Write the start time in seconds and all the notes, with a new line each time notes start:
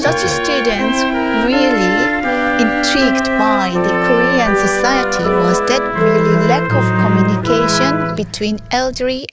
0.00 A#3 F4 C#5 G5
0.76 C4 E4 C5
1.13 A#4
1.48 D4 F4 A4 F5
2.23 B3 D4 G4
2.98 C4 E5
3.71 F3 A4 D5
4.43 G3 B3 G4
4.82 F4
5.20 G#3 E4
5.94 E3 A3 C5
6.67 A2 F#3 D#4
7.41 E3 G#3 E4 B4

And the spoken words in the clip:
Dutch students really intrigued by the Korean society was that really lack of communication between elderly